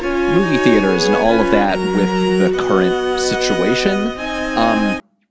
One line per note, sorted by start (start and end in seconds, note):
0.00 0.41 C#4
0.00 0.42 F4
0.00 1.26 C#5
0.00 1.68 G#5
0.41 0.83 D#4
0.41 0.83 F#4
0.83 1.26 B3
0.83 1.24 G#4
1.26 1.67 C#4
1.26 1.68 F4
1.26 1.67 B4
1.67 2.52 F#3
1.67 4.17 F#4
1.67 2.50 A#4
1.67 2.51 A#5
2.52 4.15 B3
2.52 5.00 D#5
2.52 4.17 F#5
4.15 4.98 C4
4.15 5.00 D#4
4.15 5.00 G#5